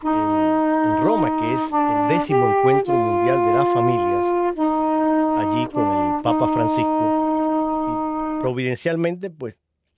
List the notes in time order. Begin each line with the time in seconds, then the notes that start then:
0.02 D#4
1.69 D4
2.28 G4
2.83 F4
4.54 D#4
5.70 D4
6.21 D#4